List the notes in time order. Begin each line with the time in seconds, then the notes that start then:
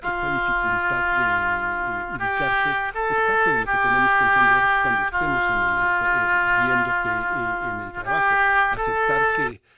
0.02 F4
2.19 G4
2.94 A4
3.66 G4
5.11 F4
8.05 G4
8.76 A4